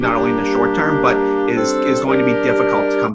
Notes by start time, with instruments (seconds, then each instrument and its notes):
0.00 tuba G3, horn A#3, clarinet D4 G4
1.53 horn C4, clarinet A4
2.06 horn D4, clarinet G4 A#4